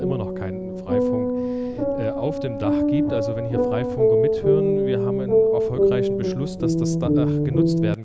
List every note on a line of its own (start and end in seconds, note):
0.00 0.88 F#3
0.88 1.76 B3
1.77 2.62 C#4
2.62 3.06 D4
3.07 3.51 C#4
3.54 3.97 B3
3.97 4.41 A3
4.42 5.28 G3
5.28 5.72 A3
5.77 6.20 G3
6.20 6.60 F#3
6.60 7.03 E3
7.05 7.49 D3
7.54 7.94 E3